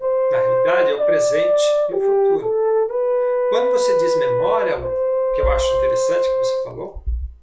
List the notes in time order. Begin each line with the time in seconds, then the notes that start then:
0.00 C5
0.97 D5
1.92 G4
2.42 A4
2.89 B4
4.81 C5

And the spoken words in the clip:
na realidade, é o presente e o futuro. Quando você diz memória, o que eu acho interessante que você falou,